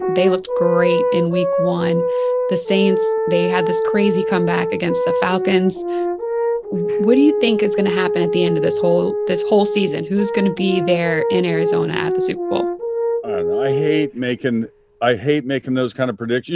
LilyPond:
\new Staff \with { instrumentName = "horn" } { \time 4/4 \tempo 4 = 136 fis'4 b'2 cis''4 | b'2 a'2~ | a'2. b'4 | fis'4 f'4 ais'4 gis'4~ |
gis'1~ | gis'2. ais'4 | f'4 ais'4 gis'4 fis'4 | f'4 ais'4 gis'2 | }